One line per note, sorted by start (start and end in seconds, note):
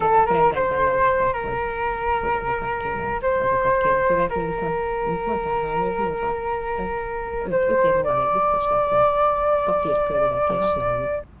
0.00 0.26 A4
0.26 0.52 A#4
0.55 1.33 C5
1.33 3.20 A#4
3.21 4.29 C5
4.29 7.50 A#4
7.50 8.04 C5
8.04 11.24 D5